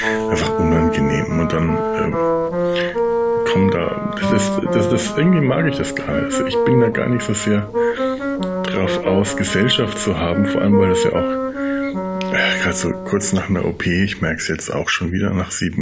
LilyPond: \new Staff \with { instrumentName = "bassoon" } { \time 4/4 \tempo 4 = 143 a,4 a2 gis4 | a4 e4 f4 ais4~ | ais4 gis4 g4 f4 | gis4 cis4. cis'8 c'8 ais8~ |
ais8 gis2 ais8 c'8 cis'8 | fis4 f8 dis8 cis8 gis4.~ | gis8 cis'4 ais4 c'4 cis'8~ | cis'8 fis2.~ fis8 | }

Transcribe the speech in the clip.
einfach unangenehm. Und dann ähm, kommen da, das ist, das, das, irgendwie mag ich das gar nicht. Also ich bin da gar nicht so sehr drauf aus, Gesellschaft zu haben, vor allem weil das ja auch gerade so kurz nach einer OP, ich merke es jetzt auch schon wieder nach sieben